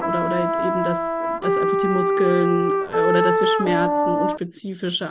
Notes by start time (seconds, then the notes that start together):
0.00 E4
1.42 G4
2.92 A4
3.65 D4